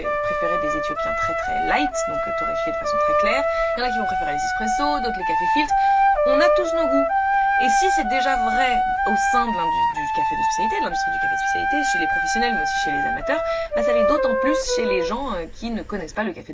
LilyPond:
\new Staff \with { instrumentName = "flute" } { \time 4/4 \tempo 4 = 127 d''2 e''4 fis''4 | e''2 d''4 e''4 | fis''2. a''4 | g''4 d''4 e''4 g''4~ |
g''4 fis''2 g''4 | ais''4 a''2 g''4~ | g''1 | e''4 d''4 c''4 b'4 | }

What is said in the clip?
préférer des éthiopiens très très light donc euh, torréfiés de façon très claire il y en a qui vont préférer les espressos d'autres les cafés filtres. On a tous nos goûts et si c'est déjà vrai au sein de du café de spécialité, de l'industrie du café de spécialité, chez les professionnels, mais aussi chez les amateurs, bah ça l'est d'autant plus chez les gens euh, qui ne connaissent pas le café